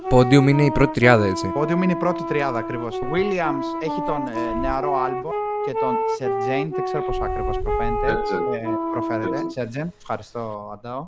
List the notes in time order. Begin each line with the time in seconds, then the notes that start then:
0.00 F#4
0.48 D#4
0.96 E4
2.87 F#4
3.38 E4
3.83 D4
4.29 E4
4.76 F#4
5.26 G#4
5.71 A4
6.19 G4
6.67 F#4
7.63 G#4
8.60 E4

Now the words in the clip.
Podium είναι η πρώτη τριάδα, έτσι. Podium είναι η πρώτη τριάδα ακριβώς. Ο Williams έχει τον ε, νεαρό Άλμπον και τον Sargeant, δεν ξέρω πώς ακριβώς προφαίνεται. Sargeant. Ε, προφέρεται. Sargeant, ευχαριστώ, Αντάω.